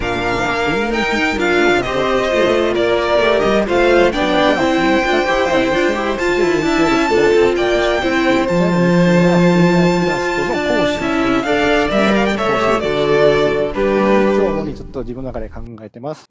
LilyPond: <<
  \new Staff \with { instrumentName = "violin" } { \time 4/4 \tempo 4 = 131 f''2 g''4 f''4 | dis''2 d''4. dis''8 | f''4 g''2.~ | g''4. a''2~ a''8~ |
a''8 g''2 a''4.~ | a''1~ | a''4 f''4 e''8 f''16 g''16 e''4 | d''2 b'2 | }
  \new Staff \with { instrumentName = "violin" } { \time 4/4 ais'1 | c''2 ais'2 | c''4 d''4 c''2~ | c''2~ c''8 e''4 a'8~ |
a'8 d''4 c''2~ c''8~ | c''2. d''4 | e''4 d''2 cis''4 | a'2 g'2 | }
  \new Staff \with { instrumentName = "viola" } { \time 4/4 d'2 dis'4 f'4 | g'4 f'2 g'4 | f'4 d'4 e'4 f'8 g'8 | e'8 f'8 g'8 f'4 e'4 f'8~ |
f'4. e'4 f'4.~ | f'1 | e'4 a'4 ais'4 a'8 g'8 | fis'2 d'2 | }
  \new Staff \with { instrumentName = "cello" } { \time 4/4 ais,4 ais4 dis'4 d'4 | c'4 a4 ais4 a8 g8 | a4 b4 c'4 d'8 e'8 | c'8 d'8 e'8 f'8 e'8 d'8 cis'8 d'8 |
c'8 ais4 c'4 f4.~ | f2 f'4 d'4 | cis'4 d'4 g4 a4 | d2 g2 | }
>>